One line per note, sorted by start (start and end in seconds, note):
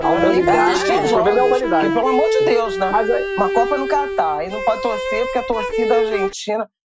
0.01 0.40 E4
0.40 0.78 F4
0.78 0.99 G4
1.00 1.20 A4
1.24 1.63 G#4
1.63 2.03 E4
2.03 2.64 A4
2.64 4.48 G4
4.49 5.51 C5
5.53 5.71 B4
5.71 6.11 A4
6.11 6.31 G4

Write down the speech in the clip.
A Não era nem pra humanidade, assistir é, os o problema é a humanidade. porque, pelo amor de Deus, né? Mas aí, Uma Copa no Catar. Aí não pode torcer porque a torcida argentina,